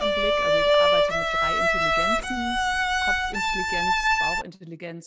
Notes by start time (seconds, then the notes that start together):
0.00 D5
1.10 E5
2.22 F#5
3.33 A5